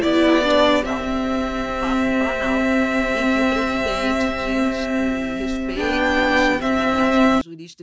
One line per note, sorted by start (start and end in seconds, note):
0.00 0.84 B3
0.00 0.42 E4
0.00 7.40 G4
0.00 0.84 D5
0.43 0.84 D4
0.84 5.77 C4
0.84 5.75 C4
0.84 5.78 E5
5.75 6.60 B3
5.75 6.58 D4
5.75 6.61 G5
6.61 7.41 C4
6.61 7.41 E5